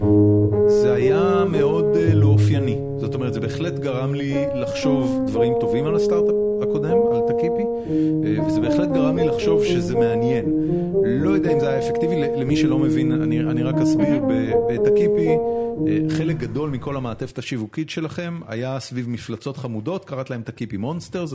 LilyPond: \new Staff \with { instrumentName = "tuba" } { \time 4/4 \tempo 4 = 118 gis,4 gis4 g4 gis4 | gis,4 cis2.~ | cis8 cis'4 c'4 ais4 gis8~ | gis4. ais2 dis8~ |
dis8 dis'8 d'8 c'8 ais8 gis8 f8 ais8~ | ais8 dis8 f8 g8 dis8 ais4.~ | ais8 dis2~ dis8 dis'8 d'8 | c'8 ais8 gis4 ais4 dis4 | }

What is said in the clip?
זה היה מאוד לא אופייני. זאת אומרת, זה בהחלט גרם לי לחשוב דברים טובים על הסטארט-אפ הקודם, על תקיפי, וזה בהחלט גרם לי לחשוב שזה מעניין. לא יודע אם זה היה אפקטיבי, למי שלא מבין, אני, אני רק אסביר, ב- בתקיפי, אה, חלק גדול מכל המעטפת השיווקית שלכם היה סביב מפלצות חמודות, קראת להם תקיפי מונסטרס,